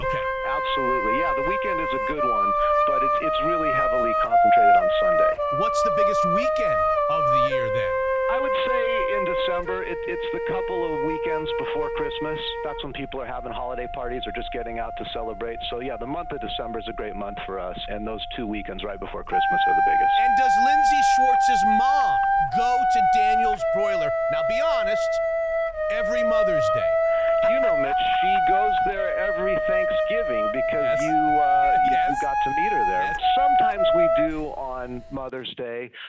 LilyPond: \new Staff \with { instrumentName = "flute" } { \time 4/4 \tempo 4 = 56 c''2 d''4 dis''4 | f''8 dis''8 d''4 dis''8 d''8 c''4~ | c''4 ais'2. | f''1~ |
f''2 g''2~ | g''4 fis''4 e''2 | dis''4 e''4 fis''4 dis''4~ | dis''8 e''8 fis''4 gis''4 fis''8 e''8 | }